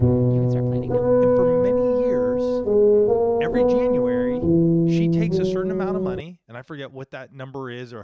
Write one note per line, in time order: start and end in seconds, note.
0.00 0.86 B2
0.89 2.64 B3
2.64 3.07 G#3
3.07 3.51 A#3
3.53 4.41 B3
4.42 5.29 E3
5.29 6.17 F#3